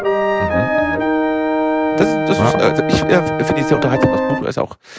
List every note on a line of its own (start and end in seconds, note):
0.00 0.48 G3
0.00 0.49 G4
0.00 0.93 D#5
0.00 0.50 A#5
0.49 0.72 C4
0.49 4.42 D#4
0.49 0.97 G#5
0.72 0.96 D4
0.93 1.92 D#4
0.93 3.91 A#4
0.93 3.94 G5
1.92 3.47 D#3
3.48 3.72 D#4
3.72 3.96 D4
3.92 4.43 C4
3.92 4.40 C5
3.92 4.41 A5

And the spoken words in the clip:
Mhm, mhm. Das ist, das Ja. ist äh, ich äh, finde es sehr unterhaltsam, das Buch. Da ist auch